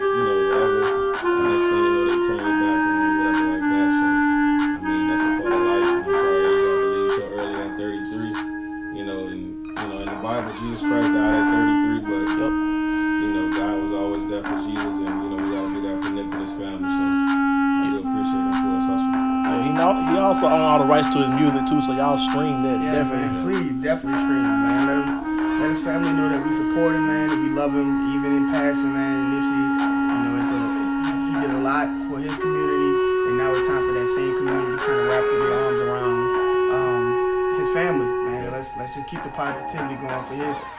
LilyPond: \new Staff \with { instrumentName = "clarinet" } { \time 4/4 \tempo 4 = 50 g'4 f'4 dis'4 d'4 | dis'8 f'8 g'4 dis'2~ | dis'4 d'4 dis'2 | d'2 cis'4 c'4~ |
c'1 | cis'4 dis'8 cis'8 dis'4 cis'4~ | cis'2. fis'4~ | fis'4 gis'4 fis'2 | }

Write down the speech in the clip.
you know, whatever. And next thing you know, they turn your back on you, whatever like that. So, I mean, that's a part of life. And I'm sorry they got to leave so early at 33. You know, and you know, in the Bible, Jesus Christ died at 33, but Yep. you know, God was always there for Jesus, and you know, we gotta be there for Nip and his family. So, I do appreciate him for his hustle. Yeah, he know, he also own all the rights to his music too, so y'all stream that Yeah, definitely. man. Please, definitely stream him, man. Let him, let his family know that we support him, man. That we love him, even in passing, man. And Nipsey, you know, it's a he, he did a lot for his community, and now it's time for that same community to kind of wrap their arms around um, his family, man. Let's let's just keep the positivity going for his